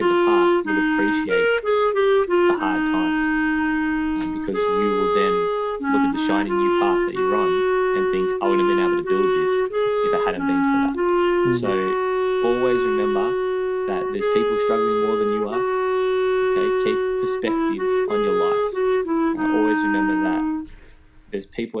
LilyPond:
\new Staff \with { instrumentName = "clarinet" } { \time 4/4 \tempo 4 = 93 f'4 dis'4 ais'8 gis'8 g'8 f'8 | dis'2. gis'4~ | gis'4 cis'8 dis'8 f'4 fis'4~ | fis'4 f'4 fis'4 gis'4 |
cis'4 f'4 fis'2~ | fis'2 gis'2 | fis'2. e'8 fis'8 | gis'4 fis'8 e'8 dis'2 | }